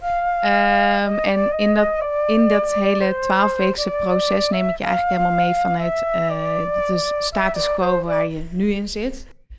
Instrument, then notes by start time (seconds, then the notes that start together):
flute
0.00 F5
1.03 D#5
1.27 D5
1.50 D#5
2.00 D5
3.00 C5
3.77 D5
4.51 E5
4.82 F5
5.79 E5
6.29 D5
7.32 E5
7.54 D5
7.80 C5
8.06 D5